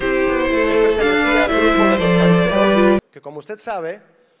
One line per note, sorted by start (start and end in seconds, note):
0.00 0.24 C4
0.00 0.97 E4
0.00 0.47 G4
0.00 0.98 C5
0.28 0.50 B3
0.50 1.00 A3
0.50 1.24 A4
0.97 1.47 D4
0.97 1.48 D4
0.97 1.47 F5
1.24 1.49 B4
1.47 1.73 A3
1.47 1.97 E4
1.47 2.49 C5
1.47 1.97 E5
1.75 2.00 G3
1.98 2.50 F3
1.98 2.48 A4
1.98 2.99 D5
2.49 2.99 G3
2.49 2.74 G4
2.49 2.99 B4
2.74 2.99 F4